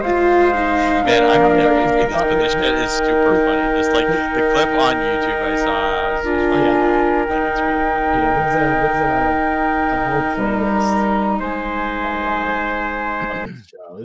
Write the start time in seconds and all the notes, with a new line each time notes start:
0.00 G#3 F4 C5 F5
0.54 D#4
1.03 A#3 D4 A#4
2.07 D#3 D#4 G5
5.20 D#4
6.23 D4 F4 G#5
7.25 D#4 G5
10.37 G3 A#5
11.39 G#3 C5 G#5